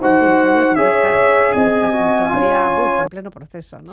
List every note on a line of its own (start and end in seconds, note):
0.00 0.75 D#4
0.00 0.76 F#4
0.00 0.77 C5
0.00 0.75 F#5
0.75 1.52 C#4
0.75 1.92 G#4
0.75 1.54 C#5
0.75 1.52 E5
1.52 2.31 C4
1.52 2.31 D#5
1.52 3.06 G#5
1.92 2.28 F#4
2.28 3.07 C#4
2.28 3.05 F4
2.28 3.07 C#5